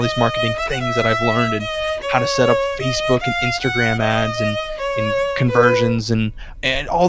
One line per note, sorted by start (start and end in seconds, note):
0.00 0.58 D#5
0.58 0.68 E5
0.71 0.80 F#5
0.80 1.59 E5
1.59 1.99 D#5
2.01 2.79 C#5
2.79 3.19 D#5
3.20 3.60 F5
3.60 3.99 F#5
3.99 4.78 D#5
4.78 5.47 C#5
5.47 5.97 B4